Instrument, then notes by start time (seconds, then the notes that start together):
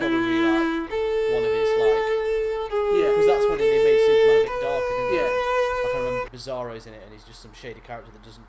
violin
0.00 E4
0.90 A4
2.69 G#4
3.59 A4
4.47 B4